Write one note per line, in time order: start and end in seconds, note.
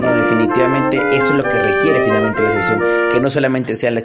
0.00 0.27 D4
0.00 0.74 F4
0.00 0.49 A#4
0.00 0.46 D5
0.27 0.50 D#4
0.48 0.71 F4
0.48 0.95 A4
0.48 0.94 C5
0.71 0.94 C4
0.71 0.94 D#4
0.94 1.16 D4
0.94 1.40 G#4
0.94 1.19 B4
0.94 1.40 F5
1.16 1.39 C4
1.16 1.42 C5
1.41 1.65 B3
1.41 2.32 G4
1.41 2.08 D5
1.41 1.86 G5
1.67 1.88 G3
1.86 2.10 C4
1.86 2.32 D#5
2.08 2.33 A#3
2.08 2.20 C5
2.22 2.33 A#4
2.33 2.56 A3
2.33 3.25 F4
2.33 2.54 C5
2.33 2.79 F5
2.54 2.76 F3
2.54 2.76 A4
2.76 3.22 A#3
2.76 3.21 A#4
2.76 3.25 D5